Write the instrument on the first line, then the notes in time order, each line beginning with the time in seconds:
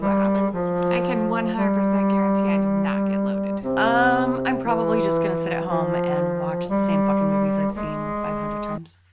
bassoon
0.00 G3
0.52 F3
1.56 G3
3.62 C3
4.64 E3
5.67 F3
6.68 G3
7.75 G#3